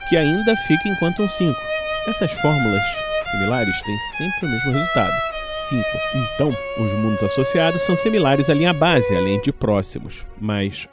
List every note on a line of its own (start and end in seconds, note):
0.00 1.17 G5
1.17 2.34 D#5
2.36 2.94 F5
2.94 3.23 D#5
3.25 3.52 F5
3.52 3.81 F#5
3.83 4.12 A#5
4.12 4.42 G#5
4.43 4.72 F#5
4.72 5.31 E5
5.31 6.48 D#5
6.49 8.85 C#5
8.87 9.46 B4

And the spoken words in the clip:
que ainda fica em quantum 5. Essas fórmulas similares têm sempre o mesmo resultado. 5. Então, os mundos associados são similares à linha base, além de próximos. Mas